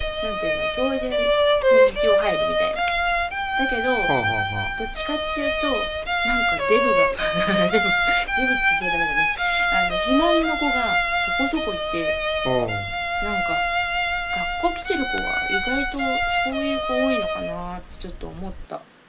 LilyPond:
\new Staff \with { instrumentName = "violin" } { \time 4/4 \tempo 4 = 109 dis''2 d''4 c''8 d''8 | dis''4 f''4 g''2~ | g''4 dis''2 f''4 | cis''4 dis''4 f''4 g''4 |
gis''4 f''4 dis''4 f''4~ | f''4 dis''2 f''4~ | f''2. fis''4~ | fis''4 f''4 dis''2 | }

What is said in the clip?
なんていうんだろう標準に一応入るみたいな。だけど、はあはあはどっちかっていうとなんかデブがデブって言っちゃダメだね。あの肥満の子がそこそこいてなんか学校来てる子は意外とそういう子多いのかなってちょっと思った。